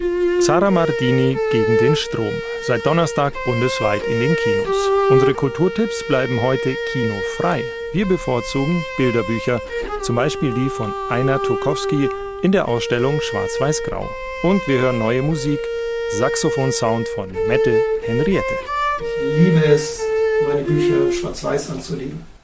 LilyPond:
\new Staff \with { instrumentName = "viola" } { \time 4/4 \tempo 4 = 90 f'4 ais'4 a'4 ais'4~ | ais'4 c''4 ais'4 g'4 | ais'1 | c''2~ c''8 ais'16 gis'16 g'4~ |
g'2. ais'4~ | ais'4 c''2 ais'4~ | ais'2 a'4 ais'8 c''8 | d''8 ais'4. a'4 f'4 | }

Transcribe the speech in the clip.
Sarah Mardini gegen den Strom. Seit Donnerstag bundesweit in den Kinos. Unsere Kulturtipps bleiben heute kinofrei. Wir bevorzugen Bilderbücher, zum Beispiel die von Einer Tukowski in der Ausstellung Schwarz-Weiß-Grau. Und wir hören neue Musik, Saxophon-Sound von Mette Henriette. Ich liebe es, meine Bücher schwarz-weiß anzulegen.